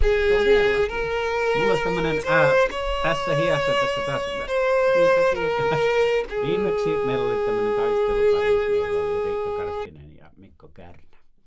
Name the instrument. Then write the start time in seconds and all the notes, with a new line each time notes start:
violin
0.02 G#4
0.88 A#4
2.24 C5
2.71 C#5
4.47 C5
5.34 A#4
6.29 G#4